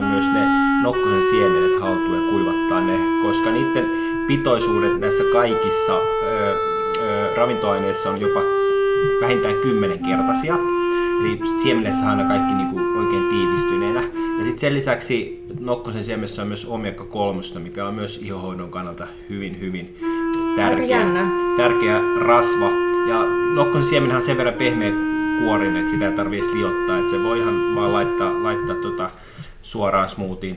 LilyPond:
\new Staff \with { instrumentName = "clarinet" } { \time 4/4 \tempo 4 = 66 cis'4 fis'4 e'2~ | e'4 f'8 g'8 a'2~ | a'4 g'2 c'8 f'8~ | f'8 e'8 c'4 f'4. e'8 |
f'1~ | f'2 e'4 f'4~ | f'2. dis'4~ | dis'4 f'2. | }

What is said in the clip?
myös ne nokkosen siemenet haltuun ja kuivattaa ne, koska niiden pitoisuudet näissä kaikissa ö, ö, ravintoaineissa on jopa vähintään kymmenenkertaisia. Eli siemenessä aina kaikki niin kuin oikein tiivistyneenä. Ja sitten sen lisäksi nokkosen siemessä on myös omega 3, mikä on myös ihohoidon kannalta hyvin, hyvin tärkeä, tärkeä rasva. Ja nokkosen siemenhän on sen verran pehmeä kuorin, että sitä ei tarvitse liottaa, että se voi ihan vaan laittaa, laittaa tota suoraan smoothiin